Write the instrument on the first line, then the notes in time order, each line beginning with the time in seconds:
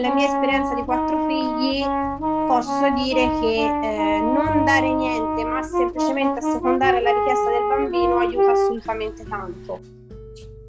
saxophone
0.00 C#4
0.86 D#4
1.75 C#4
2.18 D#4
2.62 C#4
3.08 D#4
3.53 D4
3.93 D#4
5.69 F4
5.93 D#4
6.15 C#4
6.39 D#4
6.59 F4
6.78 F#4
7.00 G#4
7.88 F4
8.33 G4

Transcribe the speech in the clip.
la mia esperienza di quattro figli posso dire che eh, non dare niente ma semplicemente assecondare la richiesta del bambino aiuta assolutamente tanto